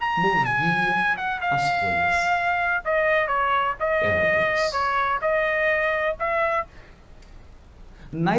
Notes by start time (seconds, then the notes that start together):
0.00 A#5
0.45 G#5
1.16 F#5
1.41 F5
2.84 D#5
3.27 C#5
3.79 D#5
4.71 C#5
5.21 D#5
6.19 E5